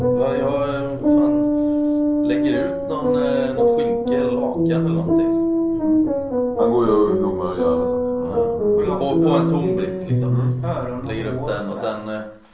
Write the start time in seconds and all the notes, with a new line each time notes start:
0.00 B3
0.49 C#4
1.02 D4
2.51 C#4
3.01 B3
3.56 A#3
4.04 B3
4.54 E3
5.07 E4
5.79 D#4
6.06 C#4
6.30 B3
6.55 A#3
6.85 G#3
7.06 F#3
7.57 B3
8.33 A#3
8.58 G#3
8.85 F#3
9.10 E3
9.61 F#3
10.08 B2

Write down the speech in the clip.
Va, Jag eh, fan lägger ut någon, eh, något skynke eller lakan eller någonting. Han går ju och hummar och gör det saker. Ja. Mm. Också På, på en tom brits liksom. Och Lägger upp den och sen eh,